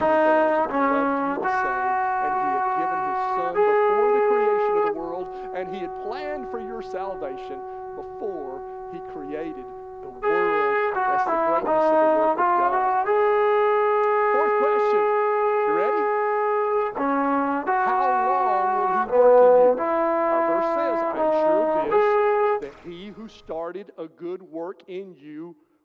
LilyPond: \new Staff \with { instrumentName = "trombone" } { \time 4/4 \tempo 4 = 85 dis'4 cis'4 fis'2~ | fis'4 gis'2 fis'4~ | fis'1~ | fis'2~ fis'8 gis'4 fis'8 |
e'8 dis'4 f'8 fis'8 gis'4.~ | gis'1 | cis'4 fis'2 b4 | e'2 dis'4 gis'4 | }